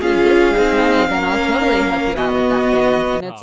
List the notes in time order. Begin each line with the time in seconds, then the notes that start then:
0.00 C#4 F4 G#4 F5
0.55 C4 D#4
1.08 A#3 C#4 A#4
2.15 B3 F#4 D#5